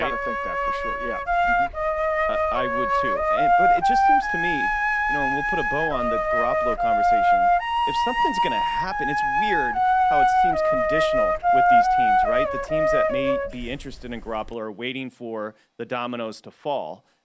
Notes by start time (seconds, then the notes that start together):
0.00 C#5
1.26 F5
1.73 D#5
2.54 C#5
3.16 D#5
3.36 F5
3.81 G5
4.21 G#5
5.90 D#5
6.76 F5
7.59 A#5
8.89 G#5
9.73 F#5
10.52 D#5
11.42 F5
11.82 F#5
12.24 D#5
12.45 C#5
12.68 D#5
13.09 C#5